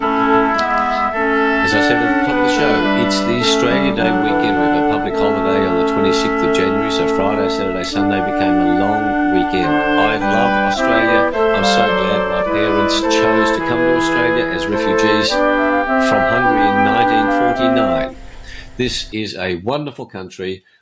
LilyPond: <<
  \new Staff \with { instrumentName = "flute" } { \time 4/4 \tempo 4 = 106 a'4 e''2 fis''4~ | fis''4 e''2 fis''4~ | fis''4 e''2.~ | e''2 fis''2~ |
fis''2 g''4 e''8 d''8 | e''8 f''8 d''2 c''4 | b'2 c''4 d''8 e''16 f''16 | e''4 g''4. f''8 e''4 | }
  \new Staff \with { instrumentName = "oboe" } { \time 4/4 e'2 a'2 | b'2 a'2~ | a'1~ | a'1~ |
a'4 c''4 b'4 g'4 | c''2 b'4 a'4 | gis'2 a'4 g'4~ | g'1 | }
  \new Staff \with { instrumentName = "clarinet" } { \time 4/4 cis'4 b4 cis'4 d'4~ | d'2 cis'4 d'4~ | d'4 cis'2.~ | cis'2 d'2~ |
d'2. e'4 | a'2 e'2~ | e'2. d'4 | c'4 d'8 c'8 d'4 c'4 | }
  \new Staff \with { instrumentName = "bassoon" } { \time 4/4 a4 gis4 a4 d'8 cis'8 | b8 a8 g4 a8 g8 fis8 e8 | d4 a2.~ | a2 d'2~ |
d'4 d4 g4 c'8 b8 | a8 g8 fis4 gis4 a4 | e2 a4 b4 | c'4 b2 c'4 | }
>>